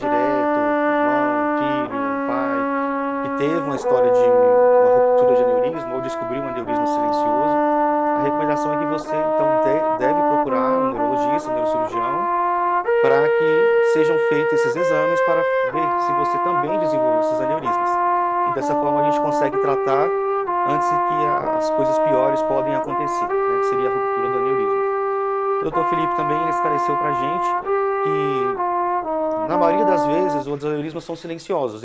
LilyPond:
\new Staff \with { instrumentName = "trombone" } { \time 4/4 \tempo 4 = 63 d'2 cis'2 | b2 e'4 d'4~ | d'4. dis'4 d'8 c'8 d'8 | dis'8 f'4 ais'2 c''8~ |
c''8 f'4 dis'4 f'4 d'8~ | d'8 g'4 f'4 dis'4. | f'8 g'2~ g'8 f'4~ | f'4 g'4 f'8 dis'8 d'4 | }